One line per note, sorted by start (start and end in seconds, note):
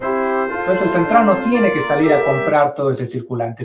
0.00 0.50 C4
0.00 0.49 E4
0.00 0.50 G4
0.00 1.53 C5
0.49 2.01 F4
0.49 0.78 F4
0.49 1.51 A4
0.78 1.03 E4
1.04 1.29 D4
1.29 1.55 C4
1.53 2.03 A#3
1.53 2.53 A#4
1.53 2.03 D5
2.03 2.26 A3
2.03 2.53 G4
2.03 2.53 E5
2.26 2.51 G3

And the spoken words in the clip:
Entonces el central no tiene que salir a comprar todo ese circulante.